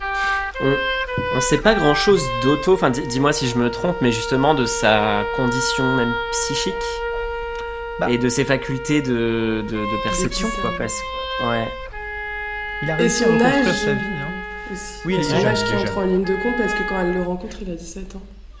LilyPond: \new Staff \with { instrumentName = "oboe" } { \time 4/4 \tempo 4 = 111 g'4 c''4 b'4 g'4 | c''4 ais'2.~ | ais'1~ | ais'1~ |
ais'2 c''4 cis''4 | c''2 gis'2~ | gis'1 | ais'2 gis'2 | }